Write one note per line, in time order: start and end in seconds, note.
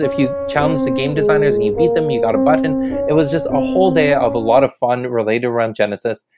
0.01 0.59 C#4
0.60 1.14 C4
1.14 1.72 G#3
1.76 2.31 A#3
2.31 2.90 C4
2.91 3.49 C#4
3.50 4.07 C4
4.07 4.65 C#4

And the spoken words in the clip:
If you challenge the game designers and you beat them, you got a button. It was just a whole day of a lot of fun related around Genesis.